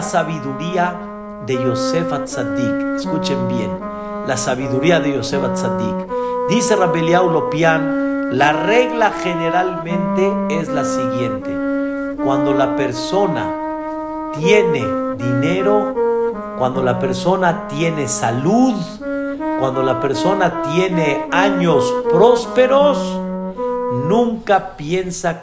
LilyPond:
\new Staff \with { instrumentName = "bassoon" } { \time 4/4 \tempo 4 = 79 gis2 c'4 cis'4 | fis4 gis4 cis4 fis4 | b2 cis'4 dis'4 | e'4 g4 c'4 cis'4 |
d'4 dis'2 ais8 c'8 | cis'8 c'8 ais8 gis8 fis4 gis4~ | gis4 cis'8 dis'8 e'8 dis'8 e'8 dis'8 | cis'8 b8 ais8 gis8 fis4 b4 | }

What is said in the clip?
sabiduría de Yosef Atzadik? Escuchen bien, la sabiduría de Yosef Atzadik. Dice Rabbi Eliau Lopian, la regla generalmente es la siguiente. Cuando la persona tiene dinero, cuando la persona tiene salud, cuando la persona tiene años prósperos, nunca piensa